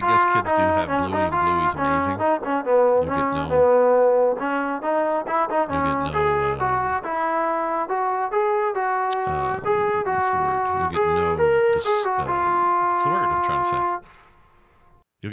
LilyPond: \new Staff \with { instrumentName = "trombone" } { \time 4/4 \tempo 4 = 137 f'4 dis'4 cis'8 dis'8 f'4 | cis'4 dis'8 cis'8 b4 cis'4 | b2 cis'4 dis'4 | e'8 dis'8 cis'4 gis'4 fis'4 |
e'2 fis'4 gis'4 | fis'2 gis'4 fis'4~ | fis'4 gis'4 ais'4 gis'8 fis'8 | f'1 | }